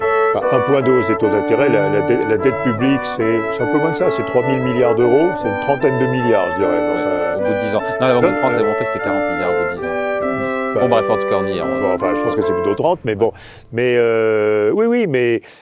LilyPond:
<<
  \new Staff \with { instrumentName = "trumpet" } { \time 4/4 \tempo 4 = 150 e''4 d''4 e''4 fis''4~ | fis''2 e''4 d''4 | e''4 fis''4 e''2~ | e''8 fis''4 g''4 a''4.~ |
a''8 fis''2 g''4 a''8 | g''8 f''4 e''4 f''4.~ | f''8 g''4 e''4. d''4~ | d''4 e''4 d''4 c''4 | }
  \new Staff \with { instrumentName = "horn" } { \time 4/4 cis''4 b'4 a'2~ | a'2. b'4 | a'1~ | a'4. b'4 a'4 cis''8~ |
cis''8 d''2. e''8~ | e''8 d''4 cis''4 d''4 c''8~ | c''8 d''4. c''4 b'4~ | b'4 c''4 a'2 | }
  \new Staff \with { instrumentName = "trombone" } { \time 4/4 a'4 fis'4 e'4 d'4~ | d'2 e'4 fis'4 | e'4 d'4 cis'4 d'8 e'8 | cis'8 d'2 e'4 a'8~ |
a'2~ a'8 b'4 a'8~ | a'1~ | a'8 g'2.~ g'8~ | g'2 f'4 e'4 | }
  \new Staff \with { instrumentName = "tuba" } { \time 4/4 a4 b4 cis'4 d'4 | d4 d'4 cis'4 b4 | cis'4 d'4 a4 b8 cis'8 | a8 d'8 cis'8 b4 cis'4 a8~ |
a8 d'4. cis'8 b4 cis'8~ | cis'8 d'4 a4 d'4 a8~ | a8 b4 c'4. g4~ | g4 c'4 d'4 a4 | }
>>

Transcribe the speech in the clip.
Bah, un point de hausse des taux d'intérêt, la, dette publique, c'est un peu moins que ça, c'est 3 000 milliards d'euros, c'est une trentaine de milliards, je dirais. Au bout de 10 ans. Non, la Banque de France a montré que c'était 40 milliards au bout de 10 ans de plus. Bah, bon, bref, en tout cas, on y est. Bon, enfin, je pense que c'est plutôt 30, mais bon. Mais euh, oui, oui, mais,